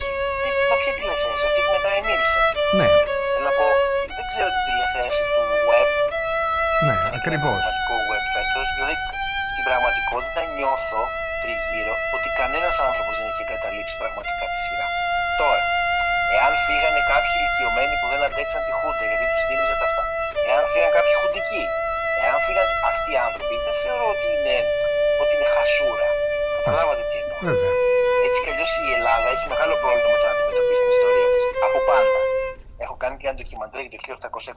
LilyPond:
\new Staff \with { instrumentName = "violin" } { \time 4/4 \tempo 4 = 59 cis''4 d''4 e''8 d''8 cis''4 | fis''4 d''4 e''4 fis''4~ | fis''4 g''4 e''2~ | e''2 f''2~ |
f''2 e''2 | d''4 e''2 d''4~ | d''2. b'4 | e''4 d''4 b'4 c''4 | }